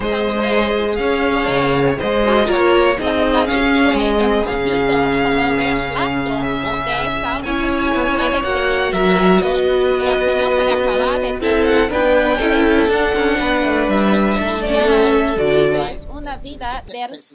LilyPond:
<<
  \new Staff \with { instrumentName = "violin" } { \time 4/4 \tempo 4 = 121 dis''2 f''2 | dis''4 cis''4 dis''4 f''4 | dis''4 f''2.~ | f''4 e''2 gis''4~ |
gis''4 fis''4 e''4 dis''4~ | dis''2. e''8 fis''8 | g''2 fis''2 | e''4. d''8 e''4 d''4 | }
  \new Staff \with { instrumentName = "violin" } { \time 4/4 c''2 cis''2 | c''4 ais'4 gis'2~ | gis'1~ | gis'2. cis''4~ |
cis''2 ais'4 b'4~ | b'2. a'4 | b'4 a'2 b'4~ | b'4 a'2. | }
  \new Staff \with { instrumentName = "viola" } { \time 4/4 gis'1~ | gis'8 fis'8 f'4 dis'4 cis'4~ | cis'8 c'8 cis'2.~ | cis'2. e'4~ |
e'4 fis'2.~ | fis'2. e'4 | d'4 e'4 d'2~ | d'4. cis'16 b16 cis'4 fis'4 | }
  \new Staff \with { instrumentName = "cello" } { \time 4/4 gis2 cis'4 cis4 | gis4 ais4 c'4 cis'4 | gis4 cis2.~ | cis2. cis'4 |
b16 cis'16 b16 cis'16 ais4 fis4 b4~ | b2. c'4 | b4 cis'4 d'8 cis'8 b8 a8 | g4 a2 d4 | }
>>